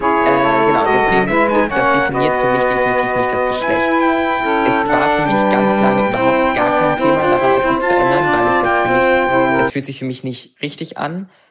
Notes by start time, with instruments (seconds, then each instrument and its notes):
0.00 cello C#4, saxophone E4 G#4, trumpet C#5
0.21 cello B3
0.42 cello A3, saxophone A4
0.82 cello G#3, saxophone F#4, trumpet D#5
1.09 cello F#3
1.26 cello G#3, saxophone E4 B4, trumpet E5
1.49 saxophone D#4, trumpet G#5
1.67 cello A#3, saxophone C#4 C#5, trumpet F#5
2.09 cello B3, saxophone F#4 B4, trumpet D#5
3.59 cello E4, saxophone E4, trumpet G#5
4.00 trumpet G5
4.42 cello C#4, saxophone A4
4.83 saxophone D4, cello D4, trumpet F#5
5.26 cello G3, saxophone B4, trumpet G5
6.13 cello C4, saxophone E4 C5
6.54 cello B3, saxophone D4 D5
6.97 cello C4, saxophone E4 C5
7.18 cello D4, saxophone F4
7.37 cello E4, saxophone G4
7.60 cello C4, saxophone E4
7.80 cello F4, saxophone F4, trumpet A5
8.02 cello E4
8.22 cello D4, saxophone D5
8.42 cello C4
8.64 cello A#3, trumpet G5
8.87 cello C4, saxophone C5
9.26 cello C3, saxophone E4
9.49 saxophone A#4